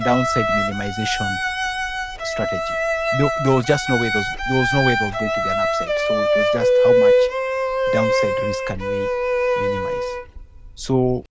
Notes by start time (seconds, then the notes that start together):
0.00 E5
0.71 F#5
2.19 E5
3.63 F#5
4.38 G5
5.13 E5
5.86 D5
6.59 B4
7.28 C5
8.79 B4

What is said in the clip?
downside minimization strategy. There, there, was just no way there was, there was no way there was going to be an upside. So it was just how much downside risk can we minimize. So